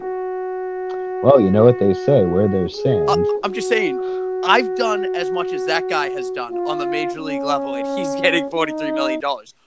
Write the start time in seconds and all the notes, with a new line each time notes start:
0.00 F#4
2.72 G#4
3.42 F#4
6.49 F4
7.16 C#4
8.54 D#4